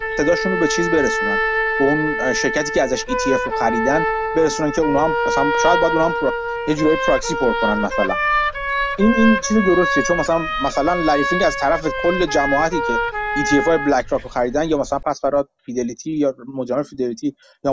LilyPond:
\new Staff \with { instrumentName = "oboe" } { \time 4/4 \tempo 4 = 137 a'1~ | a'2. b'4 | a'2. ais'4~ | ais'2.~ ais'8 c''8~ |
c''8 ais'4. c''8 d''4 cis''8~ | cis''8 c''4 cis''2 dis''8~ | dis''8 cis''2~ cis''8 c''4 | gis'4 ais'4 gis'2 | }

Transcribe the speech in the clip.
صداشون رو به چیز برسونن. به اون شرکتی که ازش ETF رو خریدن برسونن که اونا هم مثلا شاید باید اونا هم. یه جورایی پراکسی پر کنن مثلا. این این چیز درستیه چون مثلا مثلا لری فینک از طرف کل جماعتی که ETF های بلک راک رو خریدن یا مثلا پس برات فیدلیتی یا مجامع فیدلیتی یا